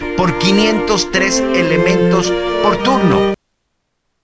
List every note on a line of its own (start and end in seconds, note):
0.00 1.11 A#3
0.00 1.11 D4
0.00 1.37 F4
0.00 1.10 A#4
1.11 1.67 A3
1.11 1.66 C4
1.11 2.22 C5
1.39 1.67 G4
1.66 2.24 F3
1.66 2.79 F4
1.66 2.24 A4
2.22 2.51 A#3
2.22 3.34 A#4
2.22 2.78 D5
2.51 2.79 A3
2.79 3.34 G3
2.79 3.34 G4
2.79 3.34 D#5